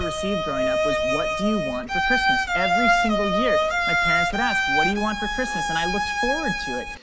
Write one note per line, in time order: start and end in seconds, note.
0.00 1.84 D#5
1.88 2.47 G5
2.47 3.09 F5
3.09 3.70 D#5
3.70 4.32 F5
4.32 4.94 G5
4.95 6.96 G#5